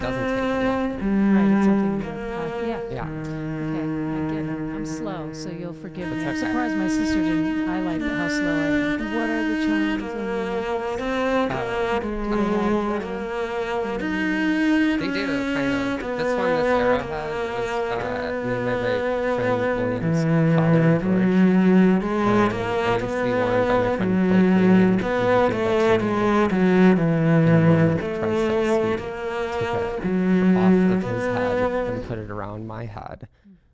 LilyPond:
\new Staff \with { instrumentName = "cello" } { \time 4/4 \tempo 4 = 60 c'4 g4 ais4 dis4~ | dis2 dis'2 | d'4 dis'4 ais4 c'8 ais8 | gis4 ais4 dis'4 cis'4 |
b4 ais4 b2 | e4 fis4 gis8 ais8 b4 | fis4 b8 a8 gis8 fis8 e4 | a4 ais4 fis4 b4 | }